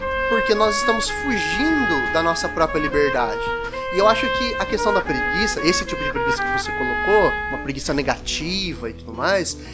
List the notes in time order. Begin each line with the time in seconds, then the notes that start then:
0.00 C5
0.53 C#5
1.06 G#4
2.67 C#5
2.90 C5
3.16 A#4
3.72 C5
4.77 A#4
5.05 G#4
5.57 C#5
5.86 C5
6.14 A#4
6.37 G4
6.64 G#4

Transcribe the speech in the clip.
porque nós estamos fugindo da nossa própria liberdade. E eu acho que a questão da preguiça, esse tipo de preguiça que você colocou, uma preguiça negativa e tudo mais,